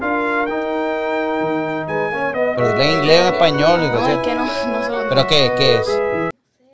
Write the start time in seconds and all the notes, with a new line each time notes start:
0.00 D4 F4 A#4 F5
0.46 D#4 G5
1.40 D#3
1.87 G#3 B4 G#5
2.11 A#3 C#4 C#5
2.33 B3 D#5
2.56 G#3 F#4 E5
2.82 A#3 C#5
3.03 B3 B4 D#5
3.26 C#4 E5
3.52 D#4 F#5
3.75 B3 D#4
3.96 E4 G#5
4.22 D#4
4.44 C#4 C#5
4.68 B3
4.89 A#3 F#4 F#5
5.14 F#3 E5
5.37 B3 B4 D#5
5.61 A3
5.85 G#3 G#4 E5
6.12 E3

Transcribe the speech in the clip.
ay, es que estoy buscando la palabra. pero- Pero dile en inglés o en español. No, es que no, no son. ¿Pero no. qué, qué es?